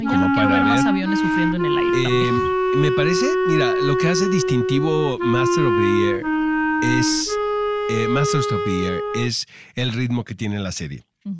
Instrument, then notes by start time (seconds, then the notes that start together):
clarinet
0.00 C#4
1.02 D#4
1.55 F4
2.06 F#4
5.17 F4
6.19 D#4
7.26 G#4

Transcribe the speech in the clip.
ya Como no quiero para ver, ver. más aviones sufriendo en el aire. Eh, también. me parece, mira, lo que hace distintivo Master of the Year es eh, Masters of the Year es el ritmo que tiene la serie.